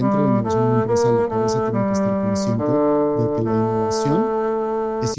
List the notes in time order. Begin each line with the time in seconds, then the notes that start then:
0.00 G3
0.43 A3
0.86 A#3
1.29 A3
1.72 G3
2.57 D3
3.44 A3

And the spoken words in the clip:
entre la innovación en una empresa, la cabeza tiene que estar consciente de que la innovación es